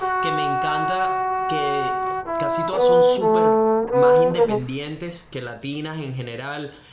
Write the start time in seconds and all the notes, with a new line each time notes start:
0.00 F#4
2.25 E4
2.75 B3
3.19 A3
3.88 B3
4.35 A#3
4.46 G#3